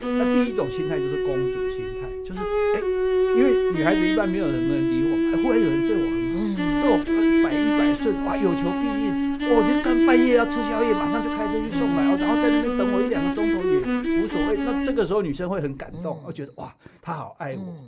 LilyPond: \new Staff \with { instrumentName = "viola" } { \time 4/4 \tempo 4 = 128 b4 fis'2.~ | fis'4 gis'4 fis'2 | dis'4 e'2.~ | e'2 d'4 e'4 |
d'4 cis'2. | d'4 e'4 d'2~ | d'4 cis'4 d'4 b4 | cis'8 e'8 fis'8 b8 e'8 d'8 cis'4 | }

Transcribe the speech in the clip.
那第一种心态就是公主心态，就是哎。因为女孩子一般没有什么人理我嘛，忽然有人对我很好，对我呃百依百顺，哇，有求必应，哦，你刚半夜要吃宵夜，马上就开车去送来，哦，然后在那边等我一两个钟头也无所谓。那这个时候女生会很感动，我觉得哇，他好爱我。